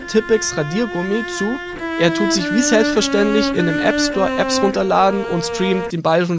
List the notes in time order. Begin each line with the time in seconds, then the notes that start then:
0.00 F4
1.79 E4
2.38 D4
2.97 C#4
3.55 D4
4.12 C4
4.75 A#3